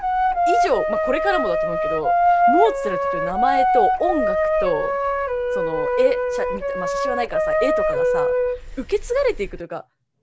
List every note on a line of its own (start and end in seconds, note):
0.00 0.33 F#5
0.34 0.67 F5
0.69 2.01 D#5
2.01 2.65 F5
2.65 3.31 C#5
3.31 3.97 F#5
3.98 4.64 D#5
4.64 5.27 C#5
5.27 6.59 B4
6.60 7.26 C#5
7.30 7.92 D#5
7.92 8.58 B4